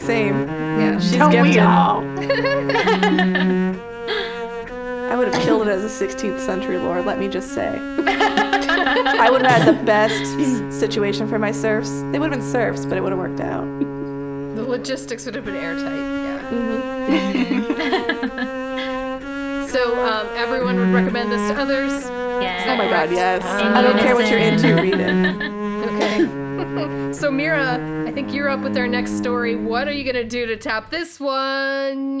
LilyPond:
\new Staff \with { instrumentName = "cello" } { \time 4/4 \tempo 4 = 64 cis8 dis8 f4 cis4 fis4 | ais4 b4 c'2 | cis'2 cis2~ | cis1~ |
cis8 cis'4 c'4 ais4 c'8~ | c'8 cis'8 b8 ais8 fis8 gis8 cis'8 b8 | ais4 b4 e8 fis8 gis4 | cis4 dis4 gis,2 | }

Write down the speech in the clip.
Same. yeah. She's Don't we gifted. all? I would have killed it as a 16th century lord, let me just say. I would have had the best situation for my serfs. They would have been serfs, but it would have worked out. The logistics would have been airtight. Yeah. hmm So um, everyone would recommend this to others. yes. Oh my god, yes. In I don't care what you're into, read it. Okay. so Mira, I think you're up with our next story. What are you gonna do to top this one?